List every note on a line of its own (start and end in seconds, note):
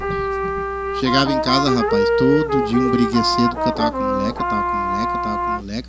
0.00 1.04 G4
1.05 1.26 F4
1.26 1.47 D#4
1.47 1.66 F4
1.66 1.76 G4
1.78 1.88 G#4
1.88 2.48 A#4
2.48 2.69 G#4
2.73 3.13 G4
3.13 3.55 F4
3.55 3.76 D#4
3.77 3.92 D4
3.92 4.33 C4
4.38 5.61 F4